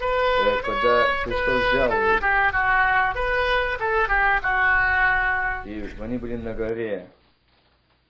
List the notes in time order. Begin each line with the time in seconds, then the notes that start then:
0.00 B4
0.63 C#5
1.29 B4
1.89 A4
2.21 G4
2.52 F#4
3.14 B4
3.79 A4
4.08 G4
4.42 F#4